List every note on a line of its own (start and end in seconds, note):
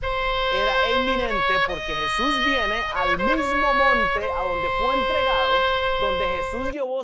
0.02 1.29 C5
1.29 1.68 C#5
1.68 2.95 D#5
2.95 3.16 C#5
3.18 3.36 C5
3.36 4.20 C#5
4.21 6.73 C5